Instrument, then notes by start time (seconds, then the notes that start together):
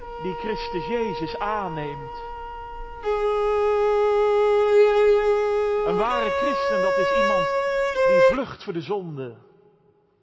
violin
0.00 A#4
3.02 G#4
6.09 C#5
7.95 C5